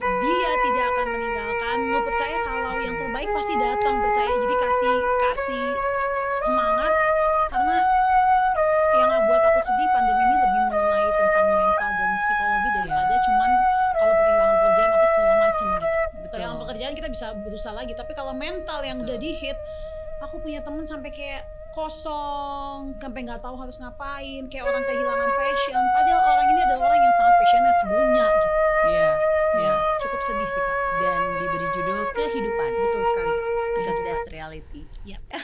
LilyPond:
\new Staff \with { instrumentName = "flute" } { \time 4/4 \tempo 4 = 56 b'4 ais'2 gis'4 | b'4 cis''4 dis''4 fis''4 | dis''8 e''8 fis''4 dis''4 gis''4 | fis''4 e''4. dis''16 e''16 dis''4~ |
dis''1~ | dis''2. cis''4 | fis''4 f''4 dis''2 | cis''2 ais'2 | }